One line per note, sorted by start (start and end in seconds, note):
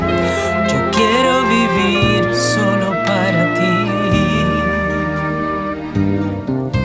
0.00 0.93 E5
0.93 1.90 C5
1.94 2.89 D5
2.89 3.86 E5
3.87 5.80 D5